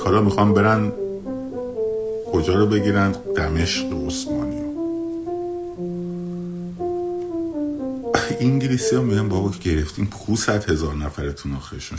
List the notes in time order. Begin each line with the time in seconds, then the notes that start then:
0.00 B3
0.22 G3
0.45 A3
0.72 B3
0.96 G3
1.25 C4
1.52 B3
1.74 A3
2.24 A#3
2.77 B3
3.25 G3
3.74 C4
4.26 D4
4.75 E4
5.26 F4
5.76 F3
6.79 F4
7.29 E4
7.52 D4
7.78 C4
8.03 A#3
8.80 A3
9.06 G3
9.29 F3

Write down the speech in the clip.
حالا می‌خوام برن کجا رو بگیرن؟ دمشق عثمانی. انگلیسی ها میگن بابا گرفتیم صد هزار نفرتون آخرشون.